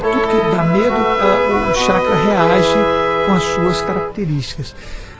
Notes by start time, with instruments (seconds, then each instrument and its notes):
0.00 bassoon A3, trombone E4, violin A4, oboe C#5
0.27 oboe D#5
0.58 bassoon G#3, violin B4, oboe E5
0.88 bassoon A3, trombone F#4
1.18 bassoon B3, trombone G#4
1.50 trombone F#4
1.62 trombone E4
1.75 bassoon B2, trombone F#4, oboe D#5
2.05 trombone A4
2.34 bassoon E3, trombone G#4, oboe E5